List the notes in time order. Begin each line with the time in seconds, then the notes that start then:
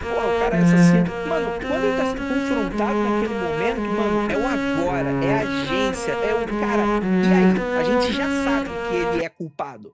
0.02 A#3
0.52 F3
1.07 A#3
1.62 C4
2.17 C#4
2.71 G#3
3.25 A#3
3.76 G#3
4.32 C#4
4.87 C#3
5.42 C#4
5.66 C4
5.93 A#3
6.50 G#3
7.02 F#3
7.57 B3
8.12 C#4
8.65 A#3